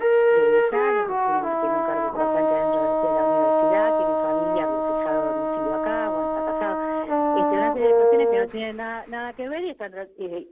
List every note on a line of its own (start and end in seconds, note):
0.00 0.71 A#4
0.72 1.07 G#4
1.07 1.42 F#4
1.42 2.13 E4
2.15 7.07 D#4
7.07 7.77 D4
7.77 8.47 A#3